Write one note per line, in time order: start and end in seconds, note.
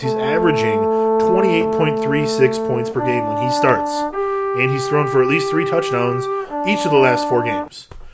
0.00 2.94 A3
2.97 4.12 D4
4.12 6.48 G4
6.49 7.66 D4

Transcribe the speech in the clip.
He's averaging 28.36 points per game when he starts. And he's thrown for at least three touchdowns each of the last four games.